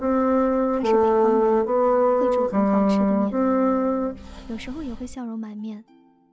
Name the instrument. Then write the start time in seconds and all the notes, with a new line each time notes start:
bassoon
0.00 C4
0.82 A3
1.65 B3
2.51 G3
3.30 C4